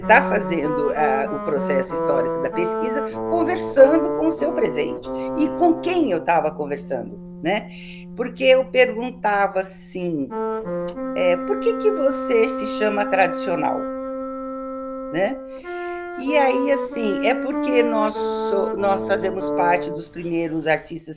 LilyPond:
\new Staff \with { instrumentName = "bassoon" } { \time 4/4 \tempo 4 = 96 fis4 b8 a8 gis8 fis8 e4 | a4 a,4 d4 b,4 | c2 f2~ | f1~ |
f8 a8 f8 c'2~ c'8~ | c'1~ | c'4 f'4 b4 cis'4 | d'4 a4 a,4 d4 | }